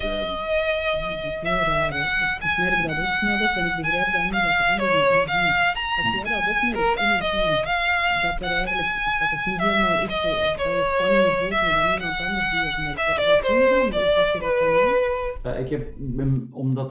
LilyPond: \new Staff \with { instrumentName = "violin" } { \time 4/4 \tempo 4 = 125 dis''2. e''4 | fis''4 gis''4 fis''2 | gis''4 f''4 cis''4 f''4 | ais''4 gis''4 ais'8 f''8 dis''4 |
f''4. fis''8 gis''2 | e''4 dis''4 cis''2 | e''4 fis''2 e''8 d''8 | c''4 d''4 b'2 | }